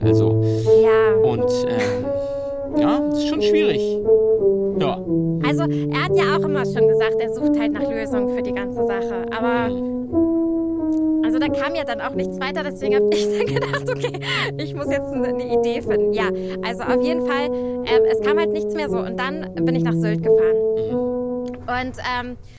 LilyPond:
\new Staff \with { instrumentName = "tuba" } { \time 4/4 \tempo 4 = 89 a,4 a4 b4 cis'4 | d'4 gis4 a8 g8 fis8 e8 | d4 g4 a4 d'8 cis'8 | b4 ais4 b4 e'4 |
dis'4 cis'4 fis4 gis4 | cis2 cis'8 b8 ais8 gis8 | fis4 b4. a8 gis4 | fis4 e4 a4 b4 | }